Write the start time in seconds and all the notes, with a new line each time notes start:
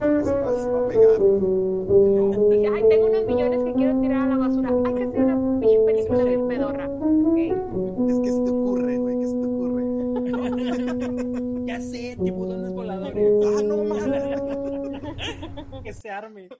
0.00 D4
0.24 C#4
0.45 B3
0.94 A3
1.18 G3
1.39 F#3
1.88 G3
2.34 G#3
2.79 A3
3.27 B3
3.74 C4
4.66 B3
5.16 C4
5.61 A3
6.09 B3
6.56 C#4
7.01 D#4
7.23 E4
7.49 F#4
7.73 F#3
7.96 B3
12.18 F#3
13.14 G#3
14.05 C#4